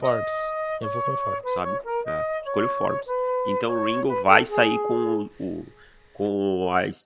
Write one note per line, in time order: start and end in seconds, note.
0.00 0.80 D#5
0.80 1.41 C#5
1.42 1.61 B4
1.61 1.81 C#5
1.84 2.04 A#4
2.04 2.42 D#5
2.42 3.04 C#5
3.06 3.65 B4
3.65 4.06 C#5
4.07 4.26 B4
4.26 4.46 A4
4.47 5.29 G#4